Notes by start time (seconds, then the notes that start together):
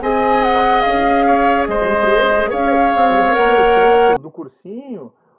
0.00 C4 G#4 D#5 G#5
0.42 F#5
0.80 C#4 F5
1.25 C#5
1.66 G#3 C5 D#5
2.50 C#4 C#5 F5
2.95 C4
3.31 A#3 A#4 F#5